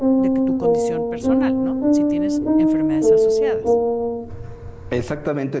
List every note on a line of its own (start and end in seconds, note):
0.00 0.61 C4
0.61 1.21 A#3
1.23 1.81 C4
1.81 2.42 D4
2.45 3.01 D#4
3.01 3.62 A3
3.64 4.25 A#3